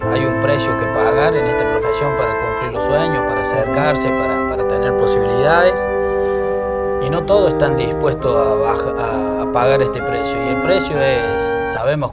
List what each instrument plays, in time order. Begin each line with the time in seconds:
0.00 tuba A2, trombone C4, horn E4, trumpet A4
0.92 tuba A3
1.34 trombone D4, trumpet B4
1.81 trombone E4, horn A4, trumpet C5
2.72 tuba B3, trombone D4, horn G4, trumpet D5
3.63 trombone C4, tuba C4, trumpet E5
4.53 tuba G3, trombone B3, trumpet D5
7.27 tuba D#3, trombone A#3, trumpet D#5
8.17 tuba G#3, trombone C4, horn G#4
8.64 tuba A#3, trombone C#4
9.09 tuba C4, trombone D#4
9.56 tuba G#3, trombone C4
9.98 trombone C#4, tuba C#4, trumpet F5
10.43 tuba C4
10.90 tuba A#3, horn A#4, trumpet G5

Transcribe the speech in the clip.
hay un precio que pagar en esta profesión para cumplir los sueños, para acercarse, para, para tener posibilidades. Y no todos están dispuestos a, baja- a, a pagar este precio. Y el precio es, sabemos